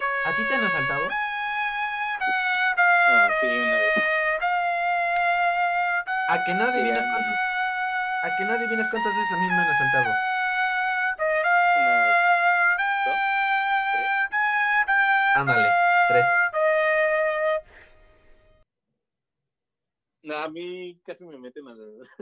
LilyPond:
\new Staff \with { instrumentName = "trumpet" } { \time 4/4 \tempo 4 = 109 cis''2 gis''2 | fis''4 f''4 dis''2 | f''2. fis''4~ | fis''1~ |
fis''16 ais''4 gis''4 fis''4.~ fis''16~ | fis''16 dis''8 f''2~ f''8 g''8.~ | g''2 gis''4 g''4 | f''2 dis''2 | }